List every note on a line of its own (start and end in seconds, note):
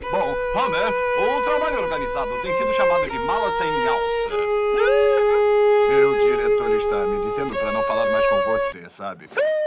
0.02 2.45 B4
2.45 3.06 C5
3.09 4.30 A#4
4.30 7.51 G#4
7.52 8.72 C#5